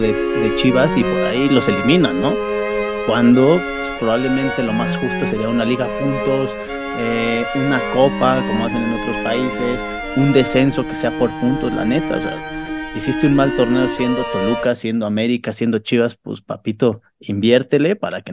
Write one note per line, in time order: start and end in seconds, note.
0.00 0.66 C#4
0.00 0.66 F4
0.00 0.67 G#4
0.00 0.99 C#5
0.66 1.33 F#3
0.66 1.33 F#4
0.66 1.00 A#4
0.99 1.32 C5
0.99 1.32 D#5
1.32 2.00 C#3
1.32 3.97 G#4
1.32 1.99 C#5
1.32 2.00 F5
1.99 3.33 G#3
1.99 3.32 C5
1.99 3.33 D#5
3.32 3.98 C#4
3.32 5.32 C#5
3.32 4.00 F5
3.97 4.65 A#3
3.97 4.64 A#4
3.97 4.67 F#5
4.67 5.01 F3
4.67 7.34 G#4
4.67 5.33 G#5
5.01 5.34 F#3
5.34 6.66 G#3
5.34 6.66 C5
5.34 6.67 D#5
6.66 6.99 C#4
6.66 8.66 C#5
6.66 8.00 F5
6.99 7.33 C4
7.34 7.66 A#3
7.34 8.00 A#4
7.66 7.99 G#3
8.00 8.68 G3
8.00 10.00 D#4
8.00 8.65 A#5
8.65 9.98 G#3
8.65 10.01 C5
8.65 9.31 G#5
9.31 10.64 F5
9.98 10.65 A#3
9.98 10.67 D4
9.98 13.98 A#4
10.65 12.65 D#3
10.65 13.30 D#4
10.65 13.01 G5
12.67 13.33 D#4
13.02 13.34 G#5
13.30 13.99 D4
13.30 13.96 F4
13.30 14.66 A#5
13.96 14.66 A#3
13.96 14.63 A#4
13.96 14.65 D5